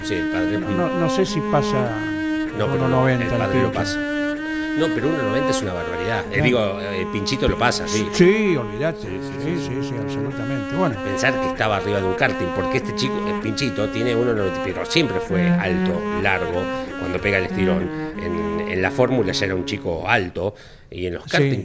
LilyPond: \new Staff \with { instrumentName = "cello" } { \time 4/4 \tempo 4 = 96 dis'4 c'4 gis4 dis'4 | ais4 c'4 d'4 dis'4 | c'4 ais4 gis2~ | gis2~ gis8 cis4.~ |
cis8 cis'4 c'4 ais4 c'8~ | c'8 gis4 cis'4. c'8 ais8~ | ais8 f8 fis8 gis8 ais8 c'8 cis'8 ais8 | fis8 dis8 gis4 cis2 | }